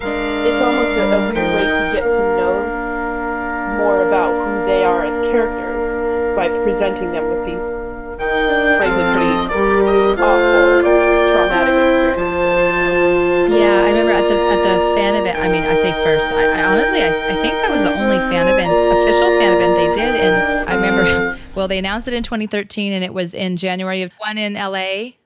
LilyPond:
<<
  \new Staff \with { instrumentName = "oboe" } { \time 4/4 \tempo 4 = 90 f''2 g''4 f''4~ | f''1~ | f''1~ | f''16 g''4 f''8 dis''8 d''8 dis''8 f''8.~ |
f''16 g''2 a''4.~ a''16~ | a''16 ais''2~ ais''8. g''4~ | g''2.~ g''8 gis''8 | ais''2 g''4 f''4 | }
  \new Staff \with { instrumentName = "horn" } { \time 4/4 ais'1~ | ais'1~ | ais'1~ | ais'4~ ais'16 a'4 ais'4 c''8.~ |
c''16 d''4 c''2~ c''8.~ | c''16 d''2~ d''8. ais'4~ | ais'2. c''4 | d''2 ais'4 a'4 | }
  \new Staff \with { instrumentName = "viola" } { \time 4/4 d'2 dis'4 d'4~ | d'1~ | d'1~ | d'16 dis'8 d'8 c'4 g'4 f'8.~ |
f'4~ f'16 e'4 f'4.~ f'16~ | f'2. dis'4~ | dis'1 | f'2 dis'8 d'8 c'4 | }
  \new Staff \with { instrumentName = "bassoon" } { \time 4/4 gis4. g8 f8 dis8 ais4~ | ais1~ | ais1~ | ais16 dis4 f4 g4 a8.~ |
a16 ais4 c'4 f4.~ f16~ | f16 ais2~ ais8. dis4~ | dis2 dis'8 d'8 c'4 | ais2 dis4 f4 | }
>>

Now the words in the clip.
it's almost a, a weird way to get to know more about who they are as characters by presenting them with these, frankly, pretty awful, traumatic experiences, you know? Yeah, I remember at the at the fan event. I mean, I say first. I, I honestly, I, I think that was the only fan event, official fan event they did. And I remember, well, they announced it in 2013, and it was in January of one in LA.